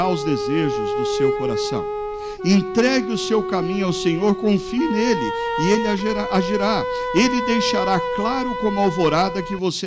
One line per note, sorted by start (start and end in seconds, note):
0.00 2.37 G#4
2.37 4.77 F#4
4.77 5.97 A#4
5.99 9.59 B4